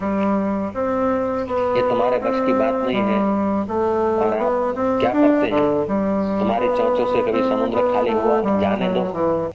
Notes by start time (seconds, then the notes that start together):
0.00 G3
0.74 C4
1.46 B3
2.20 C4
2.92 G3
3.68 A3
4.37 B3
4.74 C4
5.12 D4
5.49 D3
5.87 G3
6.55 B3
7.32 C4
7.72 B3
8.06 A3
8.42 G3
8.79 F#3
9.12 E3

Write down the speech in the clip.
ये तुम्हारे बश की बात नहीं है, और आप क्या करते हैं? तुम्हारी चौचों से कभी समुद्र खाली हुआ, जाने दो।